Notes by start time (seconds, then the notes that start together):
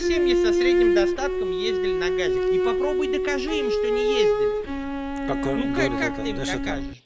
0.00 F4
1.17 F#4
3.47 G#4
4.65 C#4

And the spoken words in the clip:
семьи со средним достатком ездили на газе. И попробуй докажи им, что не ездили. Как, э, ну как, как это, ты им докажешь,